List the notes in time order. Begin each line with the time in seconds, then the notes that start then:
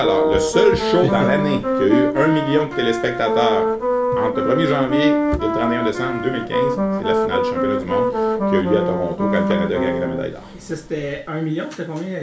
0.00 D#3
0.51 A#3
0.77 A3
1.06 G3
1.62 C4
1.88 D4
2.13 D#4
2.70 F4
3.23 A3
3.79 B3
4.33 C4
4.87 D4
5.38 E4
5.93 F4
6.50 B3
6.75 G3
7.01 A3
7.29 B3
7.53 C4
7.87 B3
8.11 A3
8.38 G3
8.63 F3
9.16 G3
9.71 C3